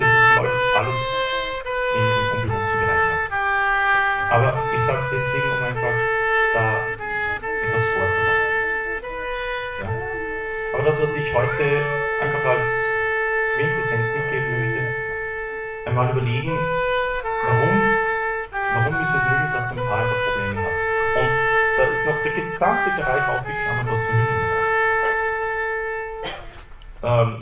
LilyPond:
\new Staff \with { instrumentName = "oboe" } { \time 4/4 \tempo 4 = 73 a'8 b'8 c''4 b'4 a'4 | g'4. a'8 b'4 a'4~ | a'8 gis'8 a'2 b'4 | a'1~ |
a'1 | b'4 a'4. g'8 fis'4 | b'4 a'2~ a'8 g'8 | fis'8 gis'8 a'2. | }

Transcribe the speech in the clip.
das ist, läuft alles im, im unbewussten Bereich ab. Aber ich sage es deswegen, um einfach da etwas vorzubauen. Ja? Aber das, was ich heute einfach als Quintessenz mitgeben möchte, einmal überlegen, warum, warum ist es möglich, dass ein Paar einfach Probleme hat. Und da ist noch der gesamte Bereich ausgeklammert, was Verhütung betrifft. Ähm,